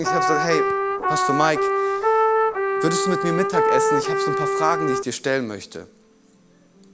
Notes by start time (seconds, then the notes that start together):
0.04 F#4
0.49 G4
1.03 F#4
1.54 G4
2.02 A4
2.54 G4
3.52 A4
4.03 G4